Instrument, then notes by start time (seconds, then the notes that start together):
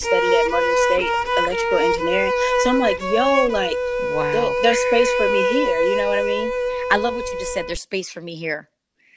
violin
0.02 A#4
0.48 B4
1.00 A#4
1.25 B4
1.50 A#4
1.97 B4
3.00 C#5
3.49 B4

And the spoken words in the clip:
studied at Morgan State electrical engineering. So I'm like, yo, like Wow. there, there's space for me here. You know what I mean? I love what you just said. There's space for me here.